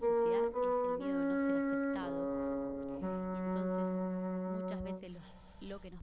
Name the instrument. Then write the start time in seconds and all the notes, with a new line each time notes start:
bassoon
0.00 A#3
0.52 B3
0.98 C#4
2.00 C#3
3.00 F#3